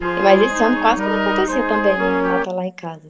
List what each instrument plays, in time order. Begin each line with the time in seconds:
0.00 bassoon F3, clarinet F4, oboe G#4, flute C5
0.27 bassoon G3
0.46 bassoon G#3, clarinet D#4
0.74 flute C#5
0.96 bassoon G3, oboe A#4, flute D#5
1.47 bassoon G#3, oboe G#4, flute C5
1.95 bassoon A#3, clarinet C#4, flute C#5
2.23 oboe G4